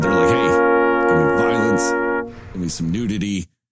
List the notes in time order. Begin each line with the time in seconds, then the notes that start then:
0.00 A#3 C#4 F4 A#4